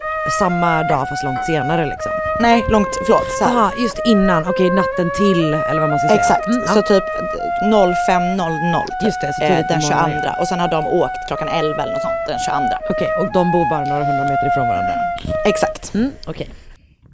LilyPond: \new Staff \with { instrumentName = "flute" } { \time 4/4 \tempo 4 = 122 dis''4 f''4 fis''2 | dis''4 c''2~ c''8 cis''8 | dis''4 c''4 cis''4 dis''4 | f''4 dis''2 f''4~ |
f''4 gis''4 fis''2~ | fis''2. dis''4 | e''4 fis''4 dis''4 gis''4 | fis''8 f''2~ f''8 dis''4 | }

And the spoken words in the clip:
samma dag fast långt senare liksom? Nej, långt, förlåt. Så. Jaha, just innan, okej natten till eller vad man ska säga. Exakt, Mm, ja. så typ 05.00 typ, Just det, så eh, den 22 morgonen. och sen har de åkt klockan 11 eller något sånt den 22. Okej, och de bor bara några hundra meter ifrån varandra? Exakt. Mm, okej.